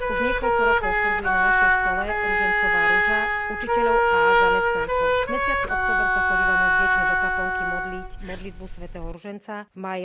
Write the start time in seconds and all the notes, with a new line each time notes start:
0.00 B4
0.42 A#4
0.81 G#4
1.23 F#4
2.07 G#4
3.67 A#4
4.87 B4
5.26 C#5
5.68 F#4